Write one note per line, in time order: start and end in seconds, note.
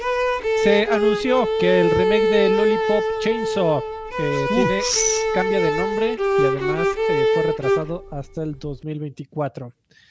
0.00 0.41 B4
0.42 0.83 A4
0.85 1.24 G#4
1.24 4.10 A4
4.10 4.93 B4
4.94 6.17 A4
6.17 6.58 G4
6.60 6.76 F#4
6.76 6.96 G4
6.96 7.57 A4
7.62 7.82 G4